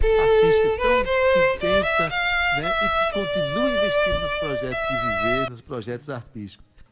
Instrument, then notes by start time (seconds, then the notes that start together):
violin
0.01 A4
0.78 B4
1.05 C5
1.60 D5
1.83 E5
2.10 F5
2.62 E5
3.12 D5
4.71 E5